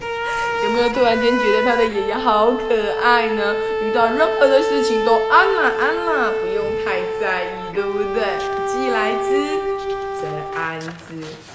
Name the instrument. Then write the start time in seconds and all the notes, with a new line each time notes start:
violin
0.00 A#4
0.93 B4
1.93 A4
7.75 G4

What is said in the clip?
”有没有突然间觉得他的爷爷好可爱呢？遇到任何的事情都安啦安啦，不用太在意，对不对？既来之，则安之。